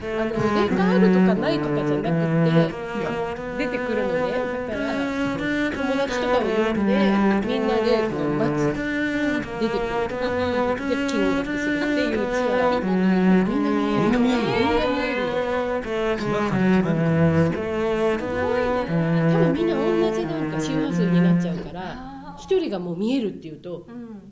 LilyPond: \new Staff \with { instrumentName = "cello" } { \time 4/4 \tempo 4 = 89 a8 gis8 fis4 d4 e4 | ais4 b2 cis'4 | d'8 cis'8 b8 a8 g4 a4 | d4 d'4 ais4 b4 |
cis'4 d'4 b4 fis4 | gis4 ais4 b4. a8 | gis8 fis8 e4 a4 b4 | e4 a4 dis4 f4 | }